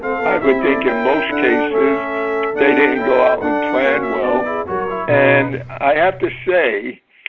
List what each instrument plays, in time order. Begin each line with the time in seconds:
0.00 tuba A3, trombone C4, horn A4, trumpet F5
0.19 tuba B3, trombone D4
0.40 tuba C4, trombone E4, horn G4, trumpet E5
0.61 horn A4, trumpet D5
0.85 tuba C#4, horn A#4, trumpet G5
1.28 tuba D4, horn A4, trumpet F#5
1.50 trombone D4
1.69 tuba A3, trombone C#4, trumpet E5
2.54 trombone D4, tuba D4, trumpet F#5
2.94 tuba C#4, trombone E4, trumpet G5
3.40 tuba D4, trombone D4, trumpet F#5
3.80 tuba A#3, trombone C#4, horn F#4
4.02 trumpet E5
4.22 tuba B3, trombone D4, trumpet D5
4.44 trombone E4, horn G#4
4.66 tuba F#3, trombone F#4, horn A#4, trumpet C#5
4.89 trombone E4
5.07 tuba B2, trombone D#4, horn F#4, trumpet B4